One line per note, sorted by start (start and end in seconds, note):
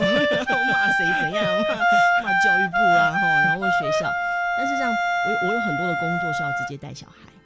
0.00 0.45 D5
0.45 1.31 G5
1.31 1.76 D#5
1.78 2.23 F5
2.24 2.69 G5
2.72 3.12 F5
3.12 3.56 G5
3.60 3.82 F5
3.82 4.02 D#5
4.02 6.71 F5